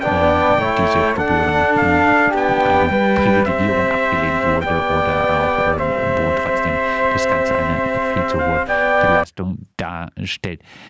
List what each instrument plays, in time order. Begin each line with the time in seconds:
0.00 cello B3, trombone D4, flute D5, trumpet G5
0.58 cello A3, trombone E4, flute C#5
1.16 cello D4, trombone D4, flute A4, trumpet F#5
1.76 trumpet F5
2.29 cello B3, flute G4
2.36 trumpet G5
2.89 cello G3, trombone G4, flute B4
3.44 cello C4, flute C5, trumpet E5
4.60 cello B3, flute D5, trumpet G5
5.78 cello C4, flute C5, trumpet E5
8.38 trumpet F5
8.66 cello B3, flute D5, trumpet G5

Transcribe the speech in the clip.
diese Gebühren eine Privilegierung abgelehnt wurde oder auch ähm, wo trotzdem das Ganze eine viel zu hohe Belastung darstellt.